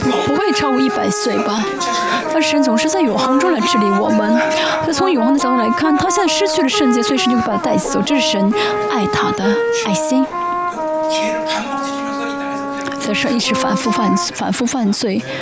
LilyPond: \new Staff \with { instrumentName = "trombone" } { \time 4/4 \tempo 4 = 134 gis'2.~ gis'8 g'8 | f'4 dis'2 c'4 | f'4 dis'2 cis'8 dis'8 | f'4 fis'8 f'8 dis'4 gis'4 |
fis'8. f'16 dis'8 cis'8 dis'4 gis'4~ | gis'4 ais'4 dis'4 f'4 | dis'2 cis'2~ | cis'2 c'4 f'4 | }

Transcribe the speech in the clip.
不会超过一百岁吧？但神总是在永恒中来治理我们。那从永恒的角度来看，他现在失去了圣洁，所以神就会把他带走，这是神爱他的爱心。 죄를 반복지 주면서 이 땅에 在上一直反复犯反复犯罪，